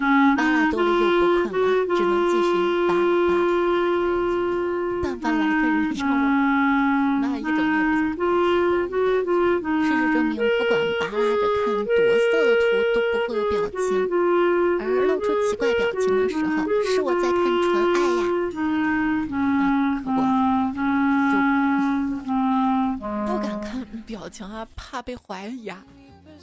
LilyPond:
\new Staff \with { instrumentName = "clarinet" } { \time 4/4 \tempo 4 = 81 cis'8 dis'8 f'4 fis'8 f'4.~ | f'2. dis'4 | cis'2 dis'4 f'4 | fis'8 f'8 dis'4 ais'4 gis'4 |
ais'2 gis'8 fis'8 f'4 | fis'8 gis'8 ais'8 fis'8 dis'8 gis'16 fis'16 f'4~ | f'4 dis'4 cis'4 c'4 | cis'2 c'4 gis4 | }